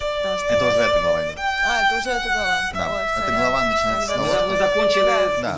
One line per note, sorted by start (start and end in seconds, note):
0.00 1.36 D5
1.36 2.04 G5
2.04 2.72 F#5
2.74 4.08 E5
4.08 5.44 D5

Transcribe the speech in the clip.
потому что... Это нас- уже эта глава идет. А, это уже эта глава? Да, Ой, эта глава начинается Тогда с Мы, того, всё. за- мы закончили Да.